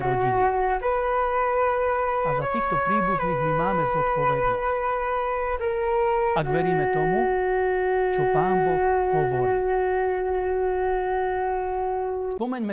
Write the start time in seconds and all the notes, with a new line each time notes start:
0.00 F#4
0.81 B4
2.41 C#5
3.18 B4
5.59 A#4
6.42 F#4